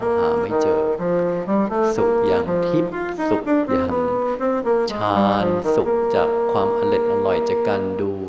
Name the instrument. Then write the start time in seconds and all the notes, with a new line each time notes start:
bassoon
0.00 A#3
0.49 D#3
0.98 F3
1.46 G3
1.69 A3
1.95 A#3
2.45 F3
2.90 F4
3.17 D#4
3.45 D4
3.67 C4
3.88 B3
4.39 C4
4.64 A#3
4.88 G#3
5.13 G3
5.38 F3
5.63 D#3
5.84 A#3